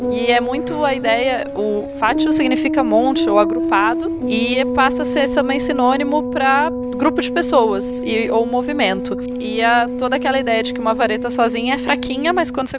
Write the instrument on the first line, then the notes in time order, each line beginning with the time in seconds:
tuba
0.00 B3
1.02 C#4
2.11 D#4
3.13 E4
4.20 B3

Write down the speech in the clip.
E é muito a ideia, o fátio significa monte ou agrupado, e passa a ser também sinônimo para grupo de pessoas e, ou movimento. E a, toda aquela ideia de que uma vareta sozinha é fraquinha, mas quando você